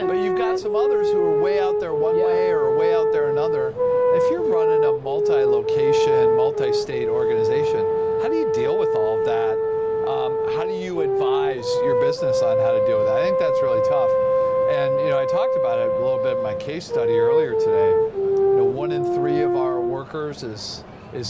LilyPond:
\new Staff \with { instrumentName = "horn" } { \time 4/4 \tempo 4 = 96 fis'4 gis'2 a'4~ | a'2 b'4 a'4 | gis'4 a'4. gis'8 a'4~ | a'1~ |
a'4. g'4 b'4 c''8~ | c''1~ | c''2. ais'4 | a'4 g'4 f'2 | }